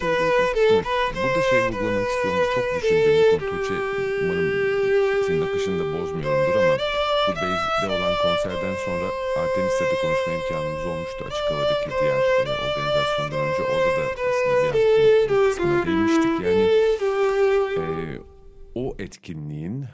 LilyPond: \new Staff \with { instrumentName = "violin" } { \time 4/4 \tempo 4 = 106 b'4 a'8 b'8 c''4 b'4~ | b'4 a'4 g'2~ | g'2. c''4 | d''4 e''4 d''4 c''4~ |
c''1 | d''4 c''4 d''4. c''8~ | c''4 b'4 a'4 g'8 f'8 | e'4 a'4 g'2 | }